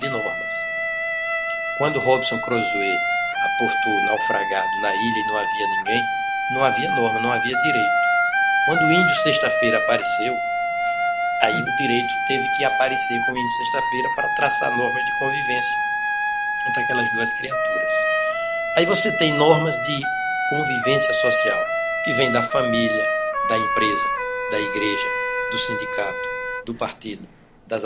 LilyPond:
\new Staff \with { instrumentName = "trumpet" } { \time 4/4 \tempo 4 = 72 e''2. f''4 | g''4 a''2 g''4~ | g''4 f''4 g''8 f''8 dis''4 | f''2 g''2 |
ais''4 gis''2.~ | gis''4 dis''4 e''2 | fis''4 dis''4 e''4 dis''4 | cis''4 b'2. | }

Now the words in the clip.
de normas. Quando Robson Crusoe aportou naufragado na ilha e não havia ninguém, não havia norma, não havia direito. Quando o índio sexta-feira apareceu, Aí o direito teve que aparecer com o índio sexta-feira para traçar normas de convivência entre aquelas duas criaturas. Aí você tem normas de convivência social, que vem da família, da empresa, da igreja, do sindicato, do partido, das